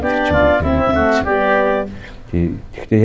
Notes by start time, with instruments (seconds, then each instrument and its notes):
0.00 tuba B3, horn D4, oboe G4, clarinet D5
0.32 oboe F4
0.61 horn C4, tuba C4, oboe E4, clarinet E5
0.92 horn A3, oboe F#4
1.24 tuba G3, horn B3, oboe G4, clarinet D5